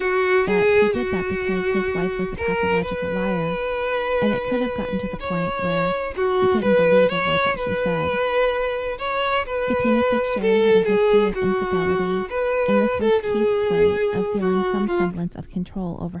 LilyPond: \new Staff \with { instrumentName = "violin" } { \time 4/4 \tempo 4 = 127 fis'4 gis'4 fis'2~ | fis'4 ais'4 b'2~ | b'2. cis''4~ | cis''4 fis'4 b'4 cis''4 |
b'2. cis''4 | b'2 a'4 gis'4 | fis'2 b'4. a'8 | gis'2~ gis'8 fis'4 f'8 | }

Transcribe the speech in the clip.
that he did that because his wife was a pathological liar, and it could have gotten to the point where he didn't believe a word that she said. Katina thinks Sherri had a history of infidelity, and this was Keith's way of feeling some semblance of control over